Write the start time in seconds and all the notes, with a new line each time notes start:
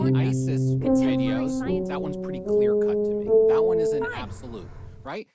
0.00 C3
0.84 C4
1.66 F#3
2.45 G#3
3.27 A3